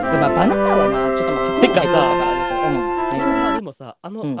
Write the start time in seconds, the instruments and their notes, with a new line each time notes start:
0.00 bassoon C4, oboe G4, flute E5
0.06 clarinet E4
0.25 clarinet F4, oboe A4
0.45 bassoon G3, clarinet G4, oboe B4, flute D5
0.90 bassoon C4, oboe C5, flute E5
1.36 bassoon C3
1.81 bassoon F3, clarinet F4, flute A5
2.27 bassoon F4
2.49 flute G5
2.75 flute A5
2.96 bassoon E4
3.16 bassoon C#4, clarinet E4, oboe E5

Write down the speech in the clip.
うん。でまあバナナはなちょっとまあ袋に入っとったからだけど。うん。それはでもさ、あの、うん。